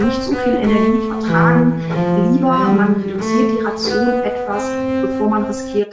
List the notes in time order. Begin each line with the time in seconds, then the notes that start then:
0.00 C4
0.31 B3
0.65 A3
1.28 E3
1.94 F3
2.55 G3
3.20 A3
3.89 B3
4.52 C4